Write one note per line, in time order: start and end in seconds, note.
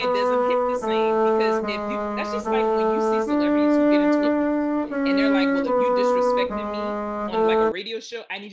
0.00 0.78 B3
0.81 1.61 A3
1.61 2.43 G#3
2.44 3.25 A3
3.25 4.87 D4
4.89 5.65 C#4
5.65 6.46 B3
6.49 7.30 G#3
7.31 7.71 A3